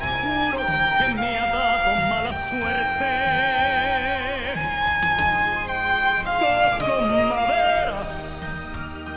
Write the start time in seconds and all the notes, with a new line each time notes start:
0.00 G#5
0.57 G5
1.16 F5
2.31 G5
4.54 G#5
5.68 G5
6.25 F5
6.80 D#5
7.36 F5